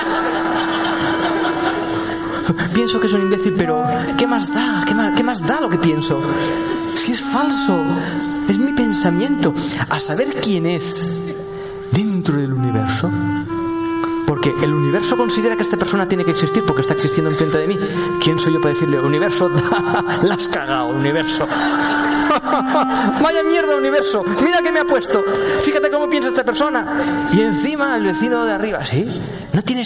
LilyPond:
\new Staff \with { instrumentName = "clarinet" } { \time 4/4 \tempo 4 = 67 e'2. fis'4 | b8 cis'8 d'4 e'2 | cis'4 d'2 g'4~ | g'2 c'8 d'8 e'4 |
f'2 g'2 | f'2. dis'4 | d'4 c'4 g'4 f'4 | g'4 f'8 dis'8 d'4 dis'4 | }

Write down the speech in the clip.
Pienso que es un imbécil, pero ¿qué más da? ¿Qué más, ¿Qué más da lo que pienso? Si es falso, es mi pensamiento. A saber quién es dentro del universo. Porque el universo considera que esta persona tiene que existir porque está existiendo enfrente de mí. ¿Quién soy yo para decirle, universo, la has cagado, universo? Vaya mierda, universo. Mira que me ha puesto. Fíjate cómo piensa esta persona. Y encima el vecino de arriba, ¿sí? No tiene